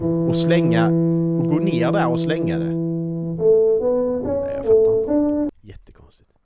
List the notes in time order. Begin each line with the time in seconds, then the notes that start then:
0.00 E3
3.38 A3
3.80 B3
4.24 C#4
4.64 A3
5.07 D4